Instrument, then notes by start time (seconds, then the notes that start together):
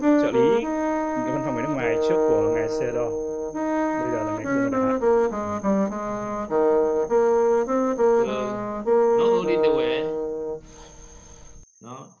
bassoon
0.00 D4
0.32 A#3
0.61 D#4
1.78 D#3
3.52 D#4
4.43 C#4
4.70 C4
5.00 A#3
5.30 G#3
5.62 G3
5.89 G#3
6.48 D#3
7.08 A#3
7.66 C4
7.97 A#3
8.25 G#3
8.84 A#3
9.41 D#3